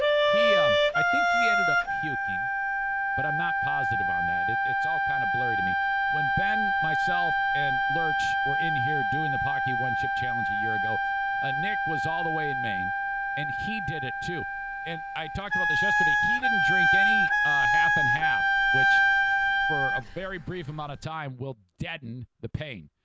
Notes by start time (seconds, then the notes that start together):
0.00 D5
0.93 F5
1.84 G5
15.49 G#5
16.41 G5
17.29 G#5
18.20 G5